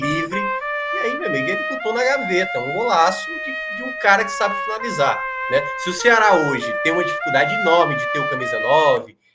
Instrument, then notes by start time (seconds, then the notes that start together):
trumpet
0.01 D5
0.31 C5
0.60 D5
1.20 D#5
1.79 F5
2.97 D#5
4.18 C#5
4.79 C5
5.99 A#4
6.60 D5
7.20 F5
7.80 D5
8.39 D#5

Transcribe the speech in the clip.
livre, e aí, meu amigo, ele botou na gaveta um golaço de, de um cara que sabe finalizar. Né? Se o Ceará hoje tem uma dificuldade enorme de ter o camisa 9,